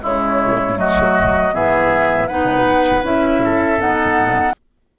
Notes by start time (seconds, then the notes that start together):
0.00 C#3 G#3 E4 C#5
0.74 F#3 A3 F#4 D#5
1.52 E3 B3 G#4 E5
2.27 B3 D#4 B4 F#5
3.03 C#4 E4 E5
3.44 A4
3.78 B3 D#4 F#5